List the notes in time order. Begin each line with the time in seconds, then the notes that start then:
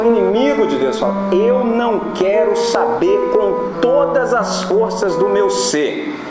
0.00 A#3
0.33 A3
1.01 G3
1.65 G#3
2.31 A#3
3.03 B3
3.70 E3
4.37 F#3
5.07 B3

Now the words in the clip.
um inimigo de Deus. Fala: Eu não quero saber com todas as forças do meu ser.